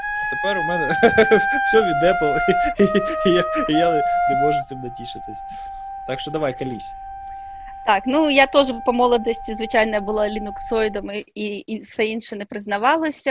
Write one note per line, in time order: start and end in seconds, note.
0.00 0.90 G#5
0.90 1.80 G5
1.80 2.73 F5
2.77 3.69 D#5
3.71 4.60 F5
4.60 11.06 G5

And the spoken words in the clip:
а тепер у мене все від Apple, і, я, і я не можу цим натішитись. Так що давай колись. Так, ну я теж по молодості, звичайно, була лінуксоїдом і, і все інше не признавалося,